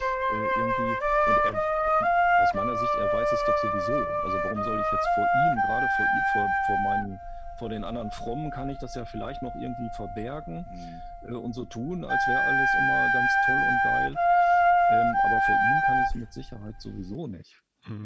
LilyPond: \new Staff \with { instrumentName = "flute" } { \time 4/4 \tempo 4 = 119 c''2 d''4 dis''4 | f''4 d''2.~ | d''4 dis''4 f''4 g''4~ | g''2 f''2~ |
f''1~ | f''1 | g''1 | f''2 g''2 | }